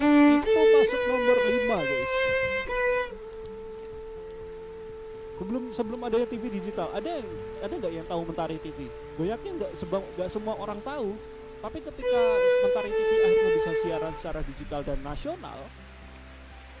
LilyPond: \new Staff \with { instrumentName = "violin" } { \time 4/4 \tempo 4 = 135 d'4 a'4 b'2 | c''2 b'4 a'4~ | a'1~ | a'1~ |
a'1~ | a'1~ | a'2. b'4~ | b'4 a'2. | }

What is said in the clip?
itu masuk nomor 5 guys. Sebelum sebelum adanya TV digital ada ada nggak yang tahu Mentari TV? Gue yakin nggak sebang nggak semua orang tahu. Tapi ketika Mentari TV akhirnya bisa siaran secara digital dan nasional,